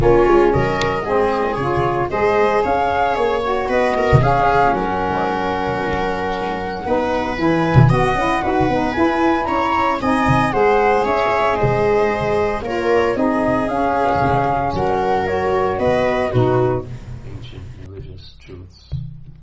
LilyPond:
<<
  \new Staff \with { instrumentName = "flute" } { \time 4/4 \tempo 4 = 114 cis''4 dis''2 cis''4 | dis''4 f''4 cis''4 dis''4 | f''4 fis''2.~ | fis''2 gis''4 fis''4~ |
fis''4 gis''4 ais''4 gis''4 | fis''4 e''4 dis''2 | cis''4 dis''4 f''2 | fis''4 cis''4 dis''4 b'4 | }
  \new Staff \with { instrumentName = "viola" } { \time 4/4 f'4 ais'4 gis'2 | c''4 cis''2 b'8 ais'8 | gis'4 ais'2.~ | ais'4 b'2 dis''4 |
b'2 cis''4 dis''4 | c''4 cis''4 c''2 | ais'4 gis'2. | ais'2 b'4 fis'4 | }
  \new Staff \with { instrumentName = "saxophone" } { \time 4/4 cis'2 c'4 f'4 | gis'2~ gis'8 fis'4. | cis'1~ | cis'4 dis'4 e'4 fis'8 e'8 |
fis'8 dis'8 e'2 dis'4 | gis'1 | f'4 dis'4 cis'2~ | cis'4 fis'2 dis'4 | }
  \new Staff \with { instrumentName = "tuba" } { \time 4/4 ais8 gis8 fis4 gis4 cis4 | gis4 cis'4 ais4 b4 | cis'4 fis2.~ | fis4 b4 e4 b8 cis'8 |
dis'8 b8 e'4 cis'4 c'4 | gis4 cis'4 gis2 | ais4 c'4 cis'4 cis4 | fis2 b4 b,4 | }
>>